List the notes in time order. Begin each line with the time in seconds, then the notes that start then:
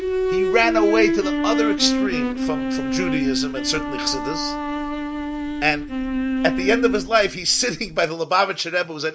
0.00 F#4
0.62 E4
1.21 D4
1.78 C4
2.10 B3
2.35 C4
3.55 D4
5.88 C4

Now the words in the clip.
He ran away to the other extreme from, from Judaism and certainly Chassidus. And at the end of his life, he's sitting by the Lubavitcher Rebbe, who was an